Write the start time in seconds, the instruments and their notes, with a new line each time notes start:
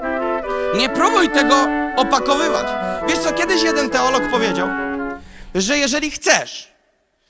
0.00 bassoon C4, clarinet E4, oboe G4, flute E5
0.17 clarinet F4, oboe A4
0.42 bassoon B3, clarinet G4, oboe B4, flute D5
0.84 bassoon C#4, clarinet E4, oboe A4, flute E5
1.28 clarinet D4, bassoon D4, flute F#5
1.91 bassoon C#4, clarinet E4
2.15 bassoon B3, clarinet F#4, oboe B4, flute D5
2.38 bassoon A3
2.57 bassoon G#3, clarinet B3, flute E5
2.79 bassoon F#3
2.98 bassoon E3, clarinet E4, oboe A4
3.21 oboe G#4, flute D5
3.45 bassoon A3, oboe A4, flute C#5
3.88 bassoon E3, oboe G#4, flute B4
4.14 clarinet D4
4.29 bassoon F#3, clarinet C#4, flute A4
4.56 oboe F#4
4.73 bassoon C#3, flute G#4
4.97 oboe F4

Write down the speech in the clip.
Nie próbuj tego opakowywać. Wiesz co, kiedyś jeden teolog powiedział, że jeżeli chcesz,